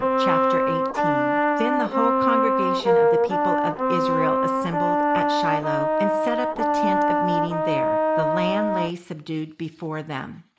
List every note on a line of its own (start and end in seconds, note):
0.00 0.94 C4
0.95 1.89 D4
1.90 2.83 C4
2.83 3.28 A#3
3.28 3.75 D4
3.76 4.70 C4
4.70 5.62 D4
5.62 6.56 D#4
6.58 7.49 D4
7.49 8.90 D#4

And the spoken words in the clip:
Chapter 18. Then the whole congregation of the people of Israel assembled at Shiloh and set up the tent of meeting there. The land lay subdued before them.